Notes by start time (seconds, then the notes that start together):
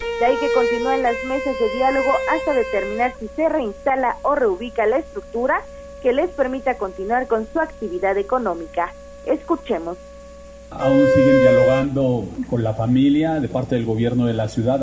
0.00 A#4
1.05 C5
3.14 C#5
10.79 C5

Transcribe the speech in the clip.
de ahí que continúan las mesas de diálogo hasta determinar si se reinstala o reubica la estructura que les permita continuar con su actividad económica. Escuchemos. Aún siguen dialogando con la familia de parte del gobierno de la ciudad.